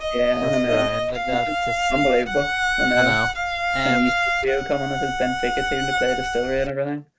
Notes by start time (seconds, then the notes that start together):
0.00 D#5
1.14 F5
2.25 F#5
3.35 F5
4.46 F#5